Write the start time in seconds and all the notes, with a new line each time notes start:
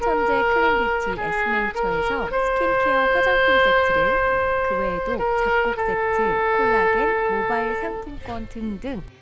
0.00 A#4
1.16 G#4
1.74 A#4
2.31 C5
5.18 A#4
5.76 A4